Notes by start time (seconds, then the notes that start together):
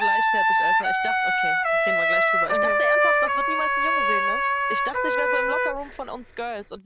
0.00 A5
0.83 F#5
1.64 E5
2.48 D5
3.27 C#5
4.94 B4